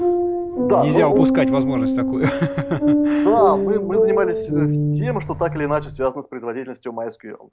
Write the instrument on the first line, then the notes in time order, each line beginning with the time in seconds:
tuba
0.00 F4
0.56 B3
1.13 C4
2.24 C#4
2.79 D4
3.36 G3
3.92 A3
4.48 D3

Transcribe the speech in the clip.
Да, Нельзя но... упускать возможность такую. Да, мы, мы занимались всем, что так или иначе связано с производительностью MySQL.